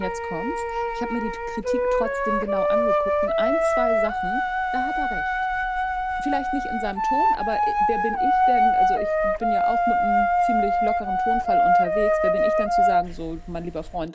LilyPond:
\new Staff \with { instrumentName = "flute" } { \time 4/4 \tempo 4 = 147 ais'1 | b'4 cis''4 d''2 | e''2 fis''2~ | fis''1~ |
fis''4 a''4 gis''2 | fis''2 dis''4 f''4~ | f''2. fis''4 | f''4 dis''2 f''4 | }